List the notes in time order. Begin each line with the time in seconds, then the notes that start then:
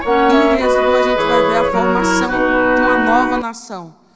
0.00 A#3 C#5 F#5
0.07 C#4
0.32 E5
0.58 B3 F#4 B4 D#5
1.14 E3 G#4 C#5
1.71 F#3 F#4 A#4
1.98 E4
2.27 B2 D#4 F#4 B4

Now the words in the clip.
E em Êxodo a gente vai ver a formação de uma nova nação